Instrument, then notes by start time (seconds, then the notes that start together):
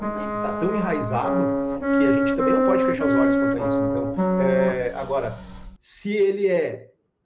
bassoon
0.00 G#3
1.20 C#3
1.80 C#4
2.37 C4
2.97 C#4
3.57 C#3
4.16 F#3